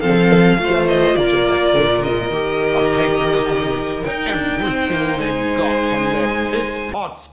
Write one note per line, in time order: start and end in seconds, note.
0.00 0.58 F3
0.00 0.58 C4
0.00 0.58 A4
0.00 0.87 F5
0.58 1.15 A3
0.58 2.31 F4
0.58 1.17 C5
0.87 1.16 D#5
1.16 1.74 A#3
1.16 4.63 A#4
1.16 2.02 D5
1.78 2.30 A#2
2.02 4.04 D#5
2.30 4.03 D#3
2.30 4.02 G4
4.02 6.91 D#4
4.02 4.30 D#4
4.02 5.20 G5
4.30 4.59 D4
4.62 4.91 C4
4.62 6.94 C5
4.91 5.18 A#3
5.18 6.91 G#3
5.18 6.93 G#5